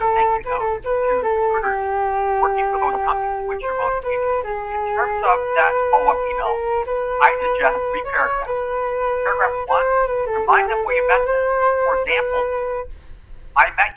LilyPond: \new Staff \with { instrumentName = "flute" } { \time 4/4 \tempo 4 = 149 a'4 b'8 a'8 b'4 a'4 | g'1~ | g'4 c''4 b'4 gis'4~ | gis'4 b'2. |
ais'4 b'2. | cis''4 b'2. | c''4 b'8 a'8 g'8 a'8 b'4 | c''2 b'2 | }